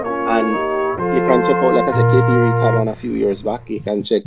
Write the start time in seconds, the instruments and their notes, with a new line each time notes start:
0.00 tuba A#3, trombone C#4, horn F4, trumpet C#5
0.51 trombone D#4, horn G4
0.97 tuba F3, trombone F4, horn A4, trumpet C5
1.90 tuba A#2, horn A#4, trumpet A#4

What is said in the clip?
and you can check out. Like I said, KP Reed had one a few years back. You can check.